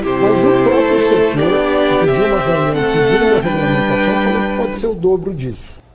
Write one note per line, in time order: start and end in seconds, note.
0.00 0.70 C3
0.00 1.36 E4
0.00 0.70 G4
0.00 1.37 C5
0.70 1.39 A3
0.70 1.36 A4
1.36 2.09 B3
1.36 2.07 D4
1.36 2.72 G4
1.36 2.05 D5
2.06 3.43 C4
2.06 2.75 C4
2.06 2.73 E5
2.73 3.43 A3
2.73 3.43 A4
2.73 3.41 F#5
3.41 4.80 G3
3.41 4.80 D4
3.41 4.80 B4
3.41 4.77 G5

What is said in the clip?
Mas o próprio setor, que pediu uma reunião pedindo a regulamentação, falou que pode ser o dobro disso.